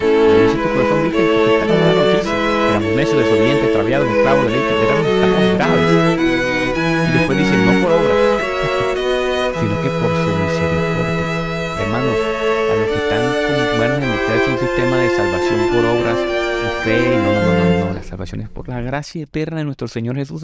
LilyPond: <<
  \new Staff \with { instrumentName = "violin" } { \time 4/4 \tempo 4 = 107 a'4 b'4 cis''4 d''4 | e''4 cis''2 b'4 | cis''4 dis''4 e''4 fis''4 | gis''4 fis''4 e''2 |
dis''4 e''2.~ | e''2. fis''4~ | fis''4 g''4 a''2~ | a''4 g''4. f''4. | }
  \new Staff \with { instrumentName = "violin" } { \time 4/4 e'2 a'2 | b'4 a'2 b'4 | a'2 gis'8. a'16 b'4~ | b'4 ais'4 b'4 cis''4 |
b'1~ | b'4 cis''2 d''4~ | d''4 c''2. | d''2 c''2 | }
  \new Staff \with { instrumentName = "viola" } { \time 4/4 cis'4 e'2 fis'4 | e'1~ | e'4 fis'4 b8 e'4 dis'8 | e'8 dis'8 cis'4 gis'4 fis'4~ |
fis'4 gis'2.~ | gis'4 a'2.~ | a'4 g'4 f'2~ | f'2 e'4 a'4 | }
  \new Staff \with { instrumentName = "cello" } { \time 4/4 a4 gis4 a4 e8 fis8 | gis4 a2 gis4 | a8 gis8 fis4 e4 b,4 | e4 fis4 gis4 ais4 |
b4 e2.~ | e4 a2 d'4~ | d'4 e'4 f'4. e'8 | d'8 c'8 ais4 c'4 f4 | }
>>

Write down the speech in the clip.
Revise tu corazón, viste, aquí está la mala noticia. Éramos necios, desobedientes, extraviados, esclavos de ley, éramos, estamos graves. Y después dice, no por obras, sino que por su misericordia. Hermanos, a los que están con ganas de meterse en un sistema de salvación por obras y fe. Y no, no, no, no, no. La salvación es por la gracia eterna de nuestro Señor Jesús.